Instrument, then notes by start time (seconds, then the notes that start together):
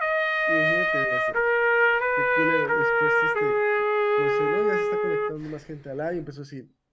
trumpet
0.00 D#5
1.34 A#4
2.00 B4
2.68 A#4
3.35 G#4